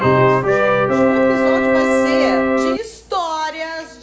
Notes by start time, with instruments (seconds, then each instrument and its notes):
0.00 tuba C3, trombone D#4, horn G4, trumpet C5
0.42 tuba G3, trombone G4, horn B4, trumpet D5
0.88 tuba C4, horn C5, trumpet E5